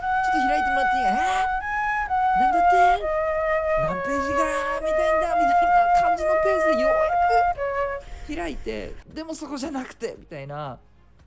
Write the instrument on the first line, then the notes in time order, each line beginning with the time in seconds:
flute
0.00 F#5
1.60 G#5
2.08 F#5
2.51 F5
2.99 D#5
3.88 C#5
4.80 D#5
5.27 F5
6.18 D#5
7.08 F5
7.56 C#5